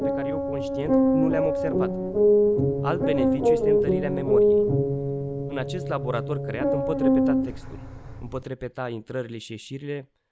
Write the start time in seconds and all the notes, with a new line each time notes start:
0.00 C#4
0.87 C4
1.30 C#4
1.72 F#3
2.13 G#3
2.57 C#3
3.00 C#4
3.17 C4
3.42 A#3
3.60 G#3
3.85 F#3
4.26 G#3
4.68 C#3
6.60 C#4
7.00 C4